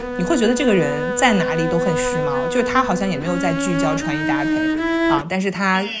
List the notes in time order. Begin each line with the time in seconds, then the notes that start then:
0.00 B3
3.24 C#4
4.00 D#4
4.78 E4